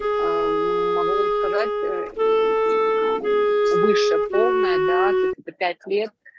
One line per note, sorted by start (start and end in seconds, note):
0.00 2.11 G#4
2.16 3.21 A4
3.21 4.28 G#4
4.29 5.33 F#4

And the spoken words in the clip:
э, могу вам сказать, э, выше, полное, да, то есть это 5 лет,